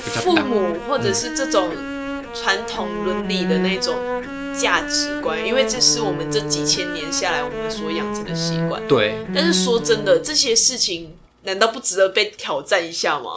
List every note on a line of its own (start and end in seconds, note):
0.00 0.25 A#3
0.27 0.75 G#3
0.75 1.21 A#3
1.21 1.71 D#4
1.73 2.23 C#4
2.23 2.73 A#3
2.77 3.24 G#3
3.24 3.73 F#3
3.73 4.23 B3
4.24 4.74 C#4
4.77 5.23 D4
5.23 5.73 A3
5.74 6.74 D3
6.75 7.00 D4
7.00 7.25 C#4
7.26 7.51 B3
7.51 7.75 A3
7.75 8.25 G#3
8.28 8.74 E3
8.74 9.24 A3
9.27 9.75 F#3
9.75 10.25 D3